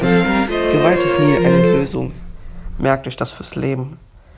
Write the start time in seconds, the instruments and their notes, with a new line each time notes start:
0.00 cello F3, viola C4, violin A4 F5
0.24 cello G3, violin A#4
0.47 cello A3, viola F4, violin C5 D#5
0.95 cello A#3, violin C#5
1.17 violin A#4
1.37 cello F3, violin C5
1.61 violin A4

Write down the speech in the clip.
Das Gewalt ist nie eine Lösung. Merkt euch das fürs Leben.